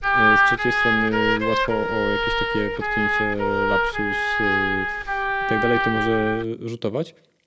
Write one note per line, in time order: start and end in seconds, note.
0.02 0.57 G4
0.57 1.11 G#4
1.11 1.39 A#4
1.40 1.68 C5
1.68 2.80 A#4
2.80 3.36 G#4
3.38 3.92 A#4
3.92 5.04 G#4
5.06 6.44 G4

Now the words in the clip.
Y, z trzeciej strony łatwo o jakieś takie potknięcie, lapsus i tak dalej to może rzutować,